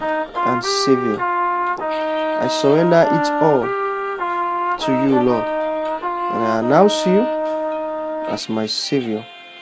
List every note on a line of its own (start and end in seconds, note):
0.00 0.28 D#4
0.35 0.63 F4
0.63 1.18 G4
1.18 1.78 F4
1.79 2.99 D#4
3.00 3.60 D4
3.62 4.19 G4
4.19 4.79 F4
4.80 5.10 D#4
5.10 5.25 D4
5.28 6.01 D#4
6.01 6.61 F4
6.61 8.40 D#4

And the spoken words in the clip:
and Savior. I surrender it all to you, Lord. And I announce you as my Savior.